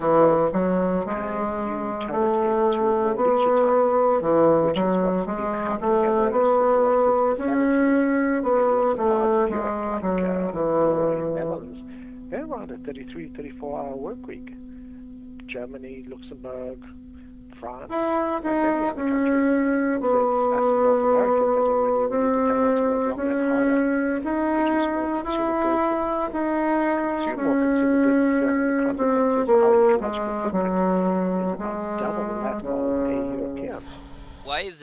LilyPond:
\new Staff \with { instrumentName = "bassoon" } { \time 4/4 \tempo 4 = 57 e8 fis8 gis4 a4 b4 | e8 fis8 gis8 a8 b4 cis'4 | b8 a8 gis8 fis8 e4 b4~ | b1~ |
b4 e'8 dis'8 cis'4 b4~ | b4 c'4 cis'4 dis'4 | e'4 dis'4 cis'4. c'8 | ais8 gis8 fis4 gis4 cis4 | }